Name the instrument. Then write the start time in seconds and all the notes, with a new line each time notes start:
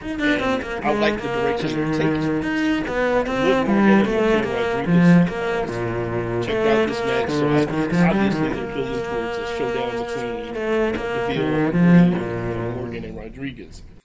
cello
0.01 D#4
0.19 D4
0.39 C4
0.62 A#3
0.82 G#3
1.18 A#3
1.61 D#3
2.42 D#4
2.87 B3
3.26 C4
3.66 G3
4.05 A3
4.43 A#3
4.86 F3
5.28 A#3
5.68 A#2
6.47 A3
6.88 A#3
7.27 D3
7.69 D#3
7.91 F3
8.10 G3
8.31 D#3
8.53 A#3
10.54 A3
10.96 A#3
11.35 D#3
11.72 F3
12.18 A#2